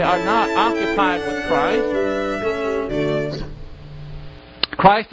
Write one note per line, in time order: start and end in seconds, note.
0.00 0.96 C#4
0.00 0.95 E4
0.00 1.45 A4
0.00 0.74 A5
0.74 0.98 G5
0.96 1.20 D4
0.96 2.42 D4
0.96 1.93 F#5
1.20 1.44 C#4
1.45 1.69 B3
1.45 2.41 B4
1.69 1.92 A3
1.92 2.40 G3
1.92 2.88 E5
2.41 2.88 A3
2.41 2.90 C#4
2.41 2.63 A4
2.63 2.85 G4
2.85 3.36 D3
2.85 3.32 F#4
2.85 3.36 D5
2.91 3.39 A3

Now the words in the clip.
are not occupied with Christ. Christ